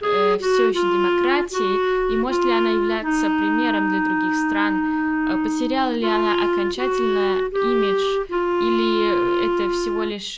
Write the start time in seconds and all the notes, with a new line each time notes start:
0.01 G#4
0.39 F#4
0.72 F4
1.50 F#4
2.27 F4
3.00 D#4
6.00 F4
6.75 F#4
7.51 G4
8.29 F4